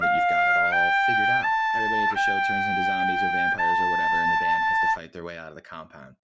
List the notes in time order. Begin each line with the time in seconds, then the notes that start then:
0.00 F5
0.71 G5
1.43 A5
2.15 G5
3.57 A5